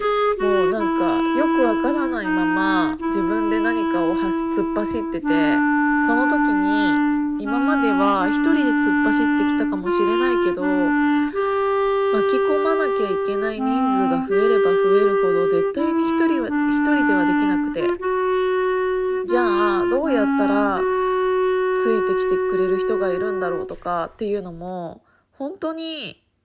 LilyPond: \new Staff \with { instrumentName = "clarinet" } { \time 4/4 \tempo 4 = 81 gis'8 fis'8 e'2 dis'4 | e'2. d'4~ | d'2 cis'4 d'4~ | d'4~ d'16 f'4 d'4 g'8.~ |
g'2~ g'16 c'4 g'8.~ | g'4~ g'16 e'4 d'4.~ d'16 | f'16 fis'4.~ fis'16 f'4 cis'4 | fis'1 | }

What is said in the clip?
もうなんかよくわからないまま自分で何かを突っ走っててその時に今までは一人で突っ走ってきたかもしれないけど巻き込まなきゃいけない人数が増えれば増えるほど絶対に一人は一人ではできなくてじゃあどうやったらついてきてくれる人がいるんだろうとかっていうのも本当に